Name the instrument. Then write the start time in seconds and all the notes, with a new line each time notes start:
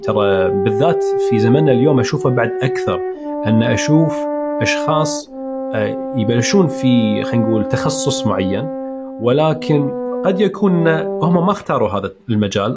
horn
0.00 G4
2.10 F#4
3.14 D4
5.25 C4
9.50 B3
10.53 G3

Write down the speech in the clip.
ترى بالذات في زمننا اليوم أشوفه بعد أكثر أن أشوف أشخاص يبلشون في خلينا نقول تخصص معين ولكن قد يكون هم ما اختاروا هذا المجال